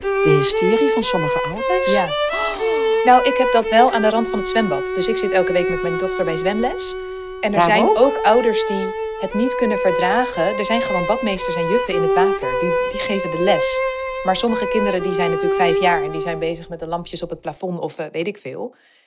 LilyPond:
\new Staff \with { instrumentName = "violin" } { \time 4/4 \tempo 4 = 116 g'4 a'4 b'4 c''4 | d''8 e''8 a'4 b'4 a'8 g'8 | fis'1~ | fis'2. a'4~ |
a'2 b'2 | c''2 b'4 g'4 | b'4 c''2. | b'4 g'2. | }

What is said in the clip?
De hysterie van sommige ouders. ja. Nou, ik heb dat wel aan de rand van het zwembad. Dus ik zit elke week met mijn dochter bij zwemles. En er zijn ook? ook? ouders die het niet kunnen verdragen. Er zijn gewoon badmeesters en juffen in het water. Die, die geven de les. Maar sommige kinderen die zijn natuurlijk vijf jaar... en die zijn bezig met de lampjes op het plafond of eh, weet ik veel.